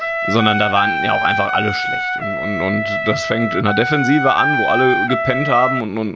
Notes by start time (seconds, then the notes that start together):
0.00 E5
0.37 F#5
0.75 G5
1.47 F#5
2.20 E5
3.65 F#5
4.37 G5
5.09 E5